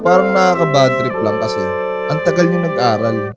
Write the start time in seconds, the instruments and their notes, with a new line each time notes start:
0.00 tuba A3, trombone C4, horn C5, trumpet F5
0.54 tuba G3, trumpet E5
1.09 tuba F#3, trombone A4, trumpet D5
2.22 tuba G3, trombone G4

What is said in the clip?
Parang nakaka-bad trip lang kasi. Ang tagal nyo nag-aral.